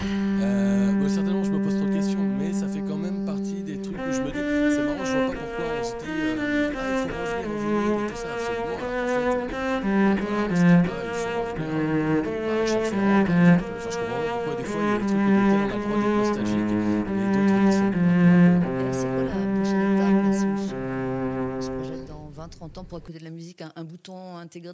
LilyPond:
\new Staff \with { instrumentName = "cello" } { \time 4/4 \tempo 4 = 87 g1~ | g4.~ g16 c'8 d'4 c'8 ais16~ | ais8. dis'8 d'8 c'8 ais8 gis4 ais16~ | ais8. b4 c'8 g8 gis8 f8 ais16~ |
ais8. dis4 a4 g8 f8 ais16~ | ais4~ ais16 gis8 g4 gis4 gis,16~ | gis,8. g4~ g16 f4 c4 | g2 c2 | }